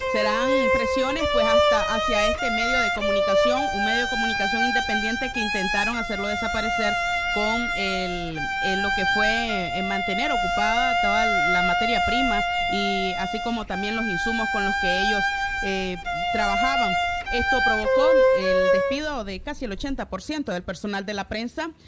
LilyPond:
\new Staff \with { instrumentName = "violin" } { \time 4/4 \tempo 4 = 101 c''2 d''4 dis''4 | f''4 d''4 g''2~ | g''4 gis''4 f''2~ | f''2 g''2 |
f''1~ | f''2. g''4~ | g''2. f''4~ | f''4 g''4 c''4 cis''4 | }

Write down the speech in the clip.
Serán presiones pues hasta hacia este medio de comunicación, un medio de comunicación independiente que intentaron hacerlo desaparecer con el, lo que fue en mantener ocupada toda la materia prima y así como también los insumos con los que ellos eh, trabajaban. Esto provocó el despido de casi el 80% del personal de la prensa.